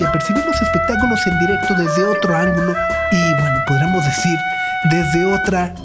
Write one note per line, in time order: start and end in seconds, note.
0.00 0.91 E5
0.91 1.84 F#5
1.84 2.74 D5
2.74 3.66 E5
3.66 5.49 F#5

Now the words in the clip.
y a percibir los espectáculos en directo desde otro ángulo y, bueno, podríamos decir, desde otra